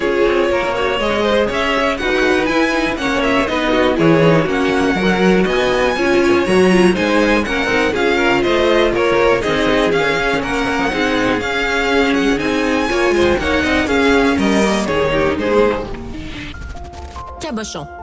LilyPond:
<<
  \new Staff \with { instrumentName = "violin" } { \time 4/4 \tempo 4 = 121 cis''2 dis''4 e''4 | fis''4 gis''4 fis''8 e''8 dis''4 | cis''4 fis''2 gis''4~ | gis''4 ais''4 gis''4 fis''4 |
f''4 dis''4 cis''4 dis''4 | f''4 fis''2 f''4~ | f''8 fis''8 gis''2 fis''4 | f''4 dis''4 cis''4 c''4 | }
  \new Staff \with { instrumentName = "violin" } { \time 4/4 gis'4 ais'8 cis''4 c''8 cis''4 | b'2 cis''4 b'8 fis'8 | gis'4 fis'4 ais'4 dis''4 | cis''2 c''4 ais'4 |
gis'8 ais'8 c''4 ais'4 gis'4~ | gis'4 ais'4 gis'2~ | gis'2 cis''8 c''8 cis''8 dis''8 | gis'4 ais'4 gis'8 g'8 gis'4 | }
  \new Staff \with { instrumentName = "viola" } { \time 4/4 f'4. fis'8 gis'2 | fis'4 e'8 dis'8 cis'4 dis'4 | e'8 dis'8 cis'4 fis'2 | f'4 fis'8 f'8 dis'4 cis'8 dis'8 |
f'2. dis'4 | cis'2 dis'4 cis'4~ | cis'4 dis'4 f'4 dis'4 | cis'4. ais8 dis'2 | }
  \new Staff \with { instrumentName = "cello" } { \time 4/4 cis'8 c'8 ais4 gis4 cis'4 | dis'4 e'4 ais4 b4 | e4 ais4 fis4 b4 | cis'4 fis4 gis4 ais8 c'8 |
cis'4 a4 ais4 c'4 | cis'4 ais4 c'4 cis'4~ | cis'4 c'4 ais8 gis8 ais8 c'8 | cis'4 g4 dis4 gis4 | }
>>